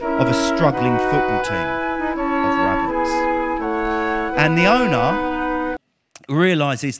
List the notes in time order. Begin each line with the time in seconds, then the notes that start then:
0.00 C#4 E4 A#4 E5
0.70 D#4 F#4 B4 F#5
1.42 E4 G#5
1.98 D#4
2.15 C#4 C#5 A5
2.84 B3 G#4 G#5
3.58 A3 C#5 F#5
4.32 B3 B4
5.04 D#4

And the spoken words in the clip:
of a struggling football team of rabbits. And the owner realizes